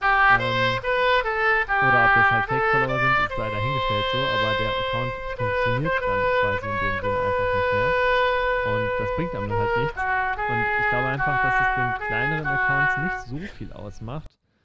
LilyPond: \new Staff \with { instrumentName = "oboe" } { \time 4/4 \tempo 4 = 145 g'4 c''4 b'4 a'4 | g'2 a'4 d''4 | c''1~ | c''4 b'4 c''8 b'4. |
cis''4 b'2.~ | b'2. ais'4 | fis'4 gis'2 fis'4~ | fis'4 gis'4 fis'2 | }